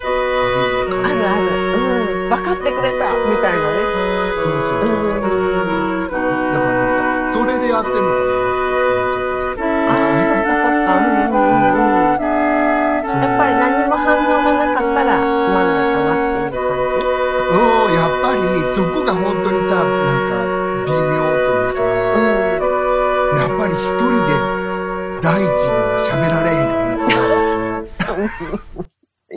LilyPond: <<
  \new Staff \with { instrumentName = "flute" } { \time 4/4 \tempo 4 = 69 dis''4 cis''2 dis''4~ | dis''4 cis''2 b'4~ | b'4 dis''2 e''4 | fis''4 g''8 fis''8 e''4 fis''4 |
gis''4 fis''2 dis''4~ | dis''2 cis''2 | dis''4 e''4 d''4 cis''4~ | cis''4 d''4 e''4 cis''4 | }
  \new Staff \with { instrumentName = "oboe" } { \time 4/4 b'4 ais'2 b'4~ | b'2 ais'4 fis'4~ | fis'4 b'2 a'4~ | a'4 b'8 a'8 gis'4 a'4 |
b'4 cis''2 b'4~ | b'2 ais'2 | b'4 cis''4 b'4 ais'4~ | ais'4 b'2 a'4 | }
  \new Staff \with { instrumentName = "clarinet" } { \time 4/4 fis'1 | gis'2 fis'8 e'8 dis'4~ | dis'4 fis'2 e'4 | d'8 cis'8 d'4 b4 cis'4 |
d'4 cis'2 fis'4~ | fis'1~ | fis'1~ | fis'2 e'2 | }
  \new Staff \with { instrumentName = "bassoon" } { \time 4/4 b4 fis2 b8 ais8 | gis8 fis8 e4 fis4 b,4~ | b,4 b2 cis'4 | d'4 b4 d'4 cis'4 |
b4 ais2 b4~ | b4 b,4 fis2 | b4 ais4 b4 fis4~ | fis4 b8 a8 gis4 a4 | }
>>